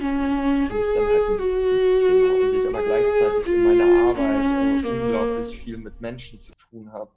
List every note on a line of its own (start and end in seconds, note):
0.00 0.69 C#4
0.70 1.38 G#4
1.38 2.73 F#4
2.73 3.42 G#4
3.46 4.15 F4
4.16 4.83 C#4
4.83 5.52 A#3